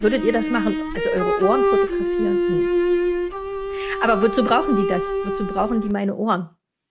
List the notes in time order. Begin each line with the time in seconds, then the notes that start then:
0.02 D#4
0.95 A#4
1.17 G#4
1.40 G4
1.89 F4
3.31 G4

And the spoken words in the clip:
Würdet ihr das machen? Also eure Ohren fotografieren? Hm. Aber wozu brauchen die das? Wozu brauchen die meine Ohren?